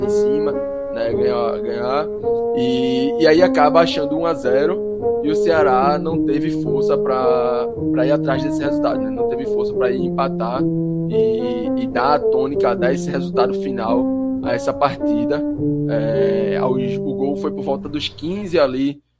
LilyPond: \new Staff \with { instrumentName = "tuba" } { \time 4/4 \tempo 4 = 108 gis4 cis'4 gis2 | ais2 c'4 cis'4 | gis4 ais8 gis8 g8 f8 dis4 | gis4 ais4 dis4 dis'8 d'8 |
c'8 ais8 gis8 g8 f4 e4 | a8 b8 c'8 b8 a8 g8 f4 | g4 c'4 cis'4 d'4 | d4 g2. | }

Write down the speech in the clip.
em cima, né, ganhar. ganhar. E, e aí acaba achando 1 a 0 e o Ceará não teve força para ir atrás desse resultado, né? não teve força para ir empatar e, e dar a tônica, dar esse resultado final a essa partida. É, o gol foi por volta dos 15 ali